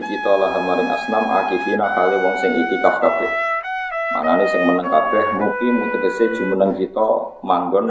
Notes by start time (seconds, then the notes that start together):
0.00 G#5
1.82 F#5
3.02 E5
3.63 F#5
3.91 E5
4.22 D#5
4.82 C#5
5.39 B4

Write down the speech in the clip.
kita lah maring asnam akifina hale wong sing itikaf kabeh. Manane sing meneng kabeh mugi mutegese jumeneng kita manggon